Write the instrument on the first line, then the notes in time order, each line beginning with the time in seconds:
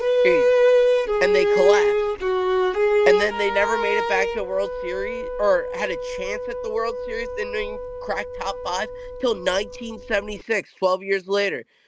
violin
0.00 B4
1.06 G#4
2.20 F#4
2.74 G#4
3.29 A#4
4.38 B4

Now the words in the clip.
He's, and they collapsed. And then they never made it back to World Series or had a chance at the World Series. They didn't crack top five till 1976, 12 years later.